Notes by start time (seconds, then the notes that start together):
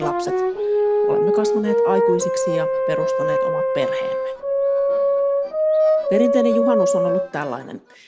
0.00 F4
0.26 F#4
0.55 G#4
1.65 A#4
2.19 C5
4.40 C#5
5.50 D#5
6.03 C#5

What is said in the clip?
lapset olemme kasvaneet aikuisiksi ja perustaneet omat perheemme. Perinteinen juhannus on ollut tällainen.